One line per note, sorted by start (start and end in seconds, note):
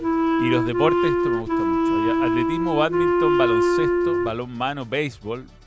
0.00 0.70 E4
0.70 1.41 F4
1.46 2.89 E4
2.89 4.31 F4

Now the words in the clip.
Y los deportes, esto me gusta mucho. Hay atletismo, badminton, baloncesto, balón mano, béisbol,